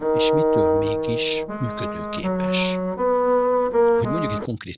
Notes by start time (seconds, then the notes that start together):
0.00 D#3
1.47 G#3
2.22 F#3
2.96 B3
3.72 A#3
4.03 G#3